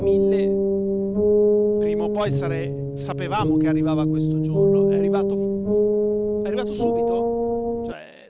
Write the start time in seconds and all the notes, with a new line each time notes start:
0.00 G3
1.13 G#3
2.25 C#3
3.40 D#3
4.53 G3
5.64 G#3
6.79 A#3